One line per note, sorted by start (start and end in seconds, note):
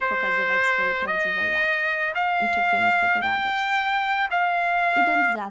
0.00 1.07 C5
1.07 2.14 D#5
2.14 3.21 F5
3.21 4.29 G5
4.31 5.36 F5